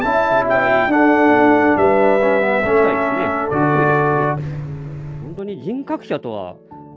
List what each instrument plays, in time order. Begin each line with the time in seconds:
0.00 tuba C#4, trombone E4, horn E5, trumpet A5
0.49 trumpet G5
0.86 tuba D4, trombone D4, horn A4, trumpet F#5
1.76 tuba G3, horn B4, trumpet E5
2.21 trombone C#4
2.41 trombone B3
2.62 tuba A3, trombone C#4, horn A4
3.50 tuba D3, trombone F#4, trumpet D5